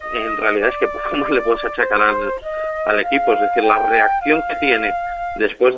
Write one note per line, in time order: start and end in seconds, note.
0.00 0.58 D#5
0.59 1.79 D5
1.80 2.40 C5
2.41 3.01 D#5
3.02 3.61 F5
3.61 4.20 G5
4.20 5.40 F5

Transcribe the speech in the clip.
en realidad es que poco más le puedes achacar al, al equipo, es decir, la reacción que tiene después